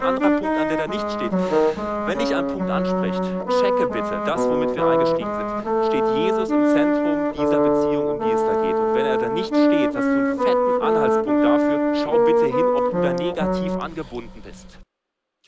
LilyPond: \new Staff \with { instrumentName = "bassoon" } { \time 4/4 \tempo 4 = 139 c'8 d'8 dis'4 gis4 fis8 dis8 | gis4 cis4 fis2 | b4 gis4 b,4 e4 | gis4 a2 d'4~ |
d'4 d2 a4~ | a2 d'4 cis'4 | b4 a4 d'2 | ais4 b4 f4 fis4 | }